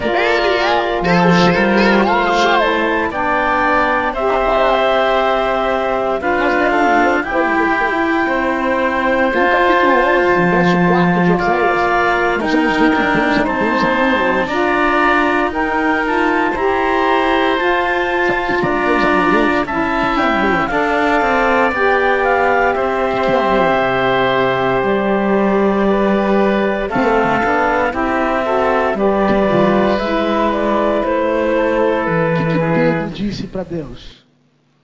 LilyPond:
<<
  \new Staff \with { instrumentName = "clarinet" } { \time 4/4 \tempo 4 = 58 d''4 c''4 f''8 a''8 g''4 | e''2 f''4 g''4~ | g''4 a''2 f''4 | g''4 a''4 ais''4 g''8 a''8 |
ais''4 a''4 ais''4 a''8 g''8 | f''4 g''8 f''8 e''2 | d''2 f''4 e''4 | d''4 e''8 d''8 c''4 b'4 | }
  \new Staff \with { instrumentName = "oboe" } { \time 4/4 ais'4 a'8 ais'8 c''4 d''4 | c''2 b'8 a'8 g'4 | c''2. d''4 | ais'4 c''4 d''4 ais'4 |
c''2 d''4 e''4 | d''2 c''2~ | c''4 b'4 a'4 g'8 a'8 | b'2~ b'8 a'4 gis'8 | }
  \new Staff \with { instrumentName = "saxophone" } { \time 4/4 f'2~ f'8 e'8 d'4 | g'2 f'4 e'4~ | e'4 f'2. | dis'2 f'4 dis'8 f'8 |
g'4 f'2 e'4 | a'4 g'2.~ | g'2 c'8 d'8 e'8 fis'8 | g'8 f'8 e'2. | }
  \new Staff \with { instrumentName = "cello" } { \time 4/4 ais4 f8 g8 a4 b4 | c'2 d'4 e'4 | c'4 f'4 f4 ais4 | dis'8 d'8 c'4 d'4 dis'4 |
e'4 f'4 d'4 cis'4 | d'8 c'8 b4 c'4 c4 | g2 a8 b8 c'4 | g4 gis4 a4 e4 | }
>>